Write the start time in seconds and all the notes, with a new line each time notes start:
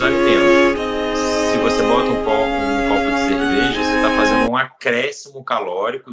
0.00 C#4 F4 G#4 C#5
0.74 C4 D#4 D#5
2.24 C#4 F5
3.38 F#5
3.71 C4 D#4 G#5